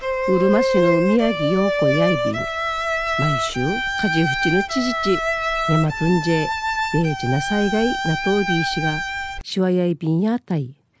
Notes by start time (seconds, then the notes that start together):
0.00 C5
1.18 D5
2.33 E5
3.53 G5
4.68 E5
5.89 A5
7.04 G5